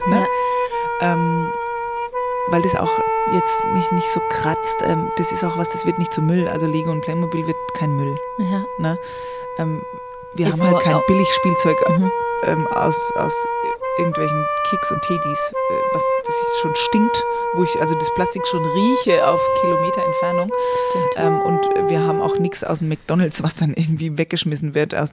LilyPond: \new Staff \with { instrumentName = "saxophone" } { \time 4/4 \tempo 4 = 85 b'4 ais'2 b'4 | a'1~ | a'4 b'2.~ | b'2. c''4~ |
c''4 ais'2~ ais'8 c''8 | d''2 c''4 ais'4~ | ais'2 b'4 c''4~ | c''4 b'4 g'2 | }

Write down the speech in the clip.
Ne? Ja. Ähm, weil das auch jetzt mich nicht so kratzt. Ähm, das ist auch was, das wird nicht zu Müll. Also Lego und Playmobil wird kein Müll. Ja. Ne? Ähm, wir haben halt kein Billigspielzeug mhm. ähm, aus, aus irgendwelchen Kicks und Teddys, äh, was das schon stinkt, wo ich also das Plastik schon rieche auf Kilometer Entfernung. Stimmt. Ähm, und wir haben auch nichts aus dem McDonalds, was dann irgendwie weggeschmissen wird aus,